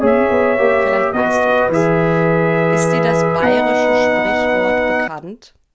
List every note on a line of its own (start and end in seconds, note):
0.00 0.29 C#4
0.00 0.57 G#4
0.00 1.14 C#5
0.00 1.12 E5
0.30 0.58 B3
0.58 1.13 A#3
0.58 1.14 G4
1.12 1.68 B3
1.12 1.72 F#4
1.12 5.08 B4
1.12 1.69 D#5
1.68 3.38 E3
1.68 3.42 G#4
1.68 3.41 E5
3.41 5.08 B3
3.41 5.08 D#4
3.41 5.08 F#5